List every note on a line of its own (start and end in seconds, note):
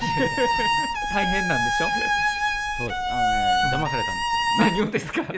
0.00 0.95 A#5
0.95 2.88 G#5
2.89 3.84 F#5
3.84 4.81 A#5